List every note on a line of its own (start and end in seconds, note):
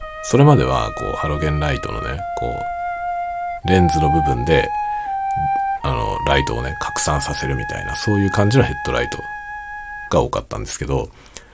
0.00 2.15 D#5
2.16 3.60 F5
3.62 4.34 G5
4.34 5.06 G#5
5.06 5.78 G5
5.80 6.49 A#5
6.49 10.10 G#5